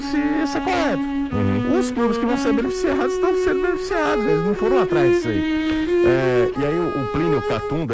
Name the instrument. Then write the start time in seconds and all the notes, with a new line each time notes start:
viola
0.00 C#4
1.30 B3
1.97 A#3
2.26 C#4
2.62 F#4
3.90 G#4
4.56 F#4
4.89 F4
5.21 D#4
5.86 F4
6.18 F#4
6.55 G#4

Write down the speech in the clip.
se isso é correto. Uhum. Os clubes que vão ser beneficiados estão sendo beneficiados, eles não foram atrás disso aí. É, e aí o, o Plínio Catunda